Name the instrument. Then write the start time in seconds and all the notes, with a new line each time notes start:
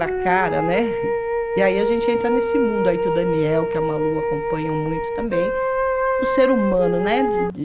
flute
0.00 F#4
0.37 G#4
0.73 A#4
5.30 C5
6.77 G#4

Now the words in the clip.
a cara, né? E aí a gente entra nesse mundo aí que o Daniel, que a Malu acompanham muito também, do ser humano, né? De,